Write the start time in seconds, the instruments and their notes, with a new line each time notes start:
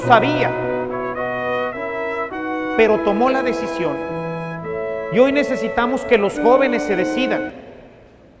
0.00 tuba B2, trombone D#4, horn F#4, trumpet B4
0.61 tuba B3
0.88 trombone E4, trumpet C#5
1.14 trombone F#4, horn B4, trumpet D#5
1.72 tuba C#4, trombone E4, horn A#4, trumpet E5
2.30 tuba D#4, trombone F#4, horn B4, trumpet F#5
2.87 tuba E4, trombone E4, trumpet G#5
4.06 tuba E3
4.62 tuba A3, horn C#5, trumpet E5
5.19 trombone A4
6.33 tuba D4, horn D5, trumpet F#5
6.91 tuba D#4, horn C5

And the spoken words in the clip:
sabía, pero tomó la decisión. Y hoy necesitamos que los jóvenes se decidan,